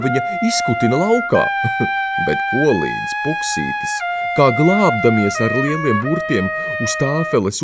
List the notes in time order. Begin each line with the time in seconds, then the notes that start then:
0.00 F5
1.33 G5
2.68 G#5
4.00 F5
5.34 D#5
5.68 C#5
6.03 D#5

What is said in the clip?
viņa izkutina laukā. bet ko līdz puksītis, kā glābdamies ar lieliem burtiem uz tāfeles